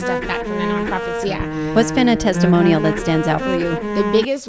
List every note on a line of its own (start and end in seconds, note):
0.00 0.21 B3
0.24 0.45 A#3
0.45 0.87 G#3
0.89 1.27 A#3
1.27 2.32 D#3
2.33 2.54 F3
2.55 2.75 G3
2.75 2.97 G#3
2.98 3.39 A#3
3.39 3.60 C4
3.62 3.81 A#3
3.81 4.23 G#3